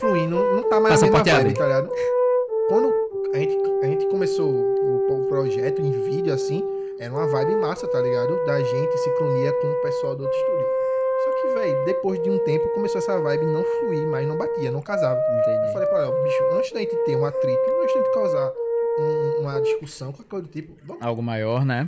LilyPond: \new Staff \with { instrumentName = "horn" } { \time 4/4 \tempo 4 = 97 c''8 b'8 a'4 g'8 c''8 b'4 | a'4 g'2.~ | g'2.~ g'8 a'8~ | a'8 b'2.~ b'8~ |
b'8 c''2. ais'8~ | ais'1 | dis''4. d''8 c''4 ais'4 | c''2 ais'4. a'8 | }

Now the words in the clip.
fluindo, não, tá mais a mesma vibe, tá ligado? Quando a gente, a gente começou o, o projeto em vídeo, assim, era uma vibe massa, tá ligado? Da gente sincronia com o pessoal do outro estúdio. Só que, velho, depois de um tempo começou essa vibe não fluir, mais não batia, não casava. Entendi. Eu falei pra Léo, bicho, antes da gente ter um atrito, antes da gente causar um- uma discussão, qualquer coisa do tipo, vamos, Algo maior, né?